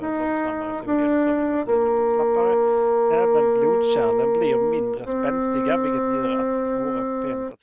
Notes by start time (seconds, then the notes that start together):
0.00 D#4
0.86 D4
1.66 A#3
5.05 C4